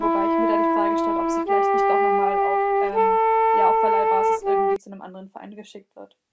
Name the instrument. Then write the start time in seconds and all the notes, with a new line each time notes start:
saxophone
0.00 E4
1.45 G4
2.92 A4
4.41 G4